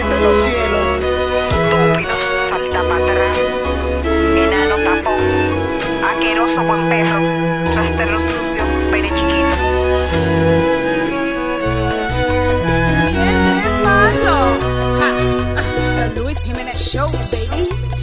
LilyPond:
<<
  \new Staff \with { instrumentName = "violin" } { \time 4/4 \tempo 4 = 119 e''2 dis''4 e''4 | fis''4 dis''2. | e''4 fis''8 gis''8 a''4 gis''4~ | gis''1~ |
gis''2 a''4. gis''8~ | gis''2. fis''4~ | fis''4 gis''4 fis''4 e''8 dis''8 | cis''4 dis''2 fis''4 | }
  \new Staff \with { instrumentName = "violin" } { \time 4/4 b'4 cis''4 b'2 | cis''4 b'2. | a'2 b'2~ | b'1~ |
b'2 cis''4 dis''4 | b'2 cis''2 | b'2 ais'4 gis'4~ | gis'8 fis'2.~ fis'8 | }
  \new Staff \with { instrumentName = "viola" } { \time 4/4 gis'4 fis'2 gis'4 | fis'1 | e'4 d'8 e'8 fis'4 e'4~ | e'1~ |
e'4 fis'4 e'4 fis'4 | e'1 | dis'4 e'8 dis'8 cis'4 b4 | cis'4 b2 dis'4 | }
  \new Staff \with { instrumentName = "cello" } { \time 4/4 gis4 ais4 b4 e4 | ais4 b2. | cis'4 d'4 dis'4 e'4~ | e'4 e2. |
e'4 dis'4 cis'4 b4 | e4 e'8 dis'8 cis'8 b8 a4 | b4 e4 fis4 gis4 | ais4 b4 b,4 b4 | }
>>